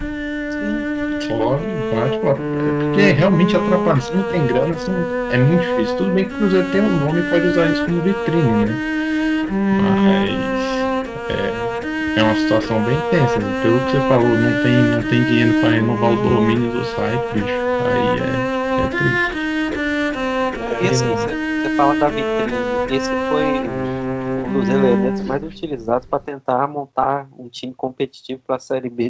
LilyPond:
\new Staff \with { instrumentName = "cello" } { \time 4/4 \tempo 4 = 76 d'2 a4 d4 | gis4 ais4 b2 | cis'4 d'4 ais4 dis'4 | g4 c'4 ais4 dis'4 |
ais4 c'4 d'4 dis'4 | gis4 ais4 b4 c'4 | f'8 dis'8 d'8 c'8 ais4 dis'4 | a8 b8 c'4 c4 g4 | }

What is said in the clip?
Sim. sobe, bate. É porque realmente atrapalha. Se não tem grana, assim, é muito difícil. Tudo bem que o Cruzeiro tem um nome e pode usar isso como vitrine, né? Mas é, é uma situação bem tensa. Pelo que você falou, não tem, não tem dinheiro para renovar o domínio do site, bicho. Aí é, é triste. É, e assim, você, você fala da vitrine. Esse foi um dos elementos mais utilizados para tentar montar um time competitivo para a Série B